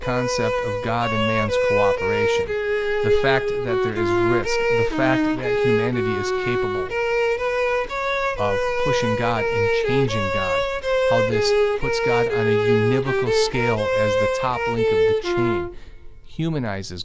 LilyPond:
\new Staff \with { instrumentName = "violin" } { \time 4/4 \tempo 4 = 122 b'2 cis''4 b'4 | ais'4 gis'2~ gis'8 fis'8 | f'4 ais'4 dis'4 gis'4 | fis'2 ais'4 b'4 |
cis''4 b'2 ais'4 | gis'8 cis''4. c''4 gis'4 | ais'4 gis'4. g'8 a'8 ais'8 | c''4. ais'8 a'4 f'4 | }